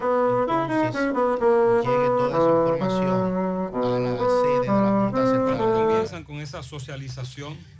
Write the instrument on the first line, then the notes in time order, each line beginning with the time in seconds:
bassoon
0.00 B3
0.47 E4
0.68 D#4
0.93 C#4
1.13 B3
1.40 A#3
1.84 B3
2.30 E3
2.79 F#3
3.71 B2
4.17 B3
4.66 G3
5.11 C4
5.57 A3